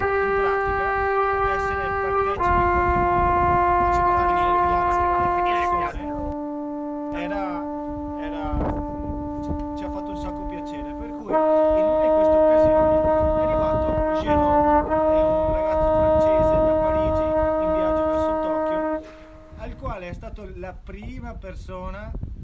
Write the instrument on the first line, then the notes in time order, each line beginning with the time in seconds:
trombone
0.00 G4
2.38 F4
5.91 D4
11.29 D#4
14.24 D4
14.87 D#4